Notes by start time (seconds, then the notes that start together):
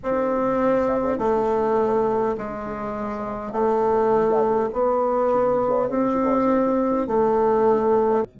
0.03 C4
1.18 A3
2.37 G#3
3.51 A3
4.72 B3
5.89 C4
7.07 A3